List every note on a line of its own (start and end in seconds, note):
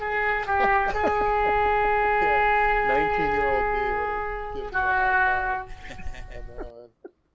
0.00 0.46 G#4
0.46 0.93 G4
0.93 4.72 G#4
4.72 5.67 F#4